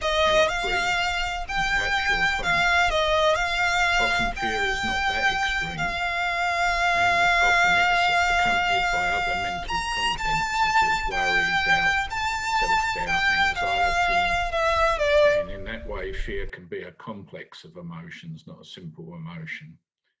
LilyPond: \new Staff \with { instrumentName = "violin" } { \time 4/4 \tempo 4 = 124 dis''4 f''2 g''4~ | g''4 f''4 dis''4 f''4~ | f''4 g''2. | f''1~ |
f''1 | ais''4 a''2 g''4~ | g''4 a''2 g''4 | f''2 e''4 d''4 | }